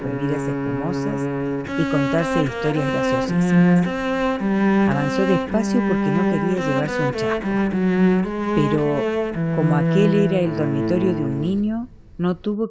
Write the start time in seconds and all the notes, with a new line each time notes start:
0.00 C#3
1.67 C#4
2.18 C4
2.47 A#3
2.75 C4
3.28 F3
3.85 C4
4.39 G3
4.91 C4
5.49 G3
6.57 C4
6.86 B3
7.13 A3
7.43 G3
7.72 F#3
8.23 G#3
8.78 A3
9.35 E3
10.43 A2